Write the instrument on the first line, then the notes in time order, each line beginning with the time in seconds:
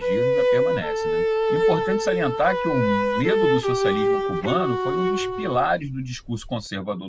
violin
0.00 B4
0.81 A4
2.43 B4
3.23 A4
3.62 G4
4.45 F#4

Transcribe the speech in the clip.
dias ainda permanece. Né? Importante salientar que o medo do socialismo cubano foi um dos pilares do discurso conservador